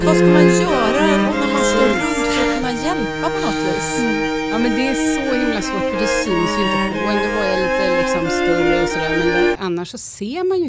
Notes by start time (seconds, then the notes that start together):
0.00 F3 F4 G#4 C5
0.64 C4 D#4 G4 D#5
0.98 G3
1.30 G#3 C5 F5
1.97 A#3 D4 A#4
2.61 D#3 D#4 G5
4.63 D#4
5.25 D4
5.59 C4 C5
5.92 A#3 G#5
6.24 G#3 C#5 A#5
6.62 G3
6.91 G#3 C5 G#5
7.23 A#3
7.60 C4
8.21 D4 F4 F5
8.58 A#4
8.89 D#4 G5
9.23 D4 F4